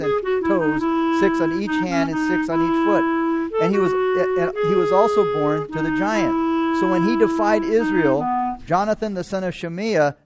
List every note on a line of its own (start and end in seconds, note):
0.00 0.21 G#4
0.22 0.41 F#4
0.41 0.58 E4
0.58 0.79 D#4
0.79 1.61 E4
1.64 1.85 D#4
1.87 2.08 C#4
2.09 2.48 D#4
2.48 3.50 E4
3.50 3.71 A4
3.71 4.53 F#4
4.53 5.66 G#4
5.68 6.10 D#4
6.10 7.76 E4
7.76 8.15 D#4
8.15 8.56 B3